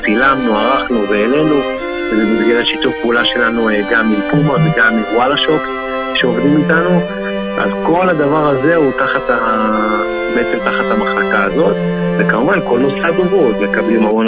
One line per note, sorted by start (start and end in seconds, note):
0.00 0.88 B3
0.00 0.88 D4
0.00 0.89 D5
0.00 0.90 G5
0.88 1.77 C4
0.88 1.76 G4
0.88 2.21 C5
0.88 1.78 D#5
1.78 2.67 D4
1.78 2.65 F4
1.78 2.66 F5
2.22 3.10 A#4
2.65 3.53 D#4
2.65 4.43 G5
3.11 3.53 C5
3.53 5.30 B3
3.53 4.42 D4
3.53 5.30 D5
4.43 6.19 G4
4.43 5.31 F5
5.30 6.19 C4
5.30 7.07 C5
5.30 6.18 E5
6.18 7.06 F3
6.18 7.08 A4
6.18 7.95 D5
7.06 7.94 G3
7.06 9.72 G4
7.06 7.94 B4
7.94 8.82 C4
7.94 13.24 C5
7.94 9.72 E5
8.84 9.72 B3
9.72 10.58 A3
9.72 10.60 F4
9.72 10.58 F5
10.58 11.47 G3
10.58 11.46 G4
10.58 11.47 E5
11.46 12.36 F3
11.46 12.34 A4
11.46 14.11 D5
12.34 14.11 G3
12.34 13.67 G4
13.27 14.11 B4
13.72 14.11 F4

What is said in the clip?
צילמנו, ערכנו והעלינו, וזה במסגרת שיתוף פעולה שלנו אה, גם עם פומה וגם עם וואלה שופ שעובדים איתנו, אז כל הדבר הזה הוא תחת ה... בעצם תחת המחלקה הזאת, וכמובן כל נושא הדוברות, מקבלים המון